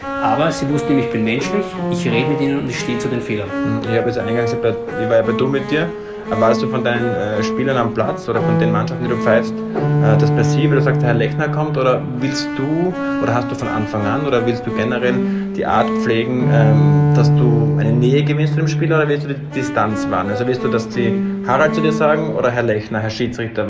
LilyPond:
\new Staff \with { instrumentName = "double bass" } { \time 4/4 \tempo 4 = 86 cis'4 ais4 fis8 f8 dis4 | gis4 cis'8 b8 ais4 b8 a8 | gis4 a4 b8 a8 gis8 fis8 | e4 a4 d2~ |
d4. d'4 cis'4 d'8 | cis'8 b8 a8 g4 a4 d8~ | d1 | d'8 cis'8 b8 a8 g4 a4 | }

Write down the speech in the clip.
Aber sie wussten nämlich, ich bin menschlich, ich rede mit ihnen und ich stehe zu den Fehlern. Ich habe jetzt eingangs, ich war ja bei du mit dir, Erwartest du von deinen äh, Spielern am Platz oder von den Mannschaften, die du pfeifst, äh, se, weil du sagst, der Herr Lechner kommt oder willst du oder hast du von Anfang an oder willst du generell die Art pflegen, ähm, dass du eine Nähe gewinnst zu dem Spieler oder willst du die Distanz wahren? Also willst du, dass sie Harald zu dir sagen oder Herr Lechner, Herr Schiedsrichter?